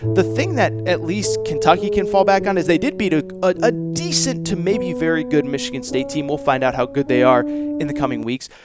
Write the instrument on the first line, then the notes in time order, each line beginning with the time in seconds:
tuba
0.01 A2
1.21 A3
1.75 G#3
2.38 F#3
3.54 E3
4.70 B3
5.89 C#4
7.06 D4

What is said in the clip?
the thing that at least Kentucky can fall back on is they did beat a, a, a, decent to maybe very good Michigan State team. We'll find out how good they are in the coming weeks.